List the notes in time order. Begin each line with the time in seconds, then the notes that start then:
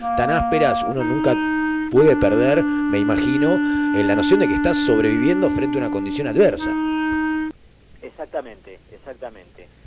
0.00 A#3
0.97 D#4
1.92 D4
6.57 D#4